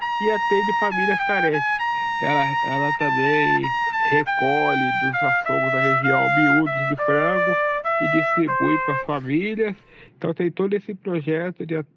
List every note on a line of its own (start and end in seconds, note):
0.00 0.91 A#5
0.91 1.19 G#5
1.19 1.49 G5
1.52 1.79 G#5
1.79 2.99 A#5
2.99 3.60 A5
3.62 3.92 A#5
3.93 4.23 A5
4.26 5.13 G5
5.13 5.43 F5
5.44 6.02 E5
6.02 6.63 F5
6.65 6.96 E5
6.98 7.83 D5
7.83 8.44 E5
8.47 9.08 C5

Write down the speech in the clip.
e atende famílias carentes. Ela, ela também recolhe dos açougues da região miúdos de frango e distribui para as famílias. Então tem todo esse projeto de